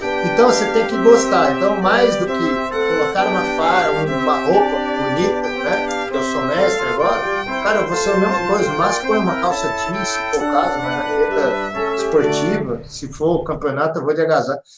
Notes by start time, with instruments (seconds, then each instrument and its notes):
0.00 tuba B3, trombone D4, trumpet G4, violin G5
0.47 violin F5
0.89 trombone C4, tuba C4, violin E5
1.81 trombone G3, tuba B3, violin D5
2.25 tuba C4, trombone C4, violin E5
2.70 tuba A3, trumpet A4, violin F#5
3.16 tuba B3, trombone D4, trumpet G4, violin G5
3.60 violin F5
3.84 tuba G3
4.06 tuba C4, trombone C4, violin E5
4.51 trombone D4, violin D5
5.19 tuba B3
5.43 violin G5
5.55 trombone C4
5.65 trombone D4
5.87 violin F5
6.09 trombone C4, tuba C4, violin E5
6.54 tuba A3, trumpet A4, violin F5
6.78 trombone F4
6.99 tuba A#3, trumpet D5, violin G5
7.23 tuba G3
7.46 tuba C4, trombone E4, trumpet C5
7.68 tuba A#3
7.90 tuba A3, trombone F4, violin A5
8.13 tuba G3
8.38 tuba F3
8.57 tuba A3, violin G5
8.80 tuba A#3, trumpet D5
9.01 tuba C4, trombone C4, trumpet C5
9.24 trombone E4, trumpet A#4
9.49 tuba C#4, trumpet A4, violin A5
9.93 violin G5
10.38 tuba D4, trombone D4, violin F#5
10.63 tuba C#4
10.82 tuba B3, trumpet B4
11.07 tuba A3
11.28 tuba G3, violin E5
11.72 tuba A3, trombone C#4, trumpet A4
11.98 trumpet G4
12.17 tuba D3, trombone A3, trumpet F#4, violin D5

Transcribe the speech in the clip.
Então você tem que gostar. Então, mais do que colocar uma, uma roupa bonita, né? Porque eu sou mestre agora, cara, eu vou ser a mesma coisa. Mas põe uma calça jeans, se for o caso, uma jaqueta esportiva, se for o campeonato, eu vou de agasalho.